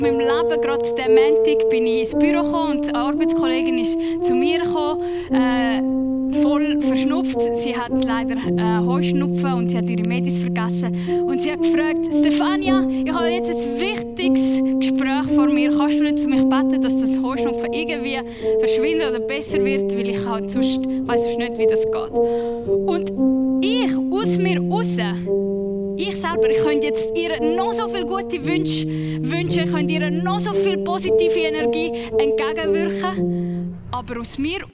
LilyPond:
\new Staff \with { instrumentName = "tuba" } { \time 4/4 \tempo 4 = 57 ais4 a4 d'4 e'4 | f'4 c'4 d'8 c'8 ais8 c'8 | f2~ f8 f'8 e'8 d'8 | c'8 ais4 c'4 d'4 c'8~ |
c'8 ais4 a4 g4 c'8 | ais8 a8 ais8 g8 c'4 f4 | g4 a4 ais4 dis4 | f4 g8 a8 ais8 a8 g8 f8 | }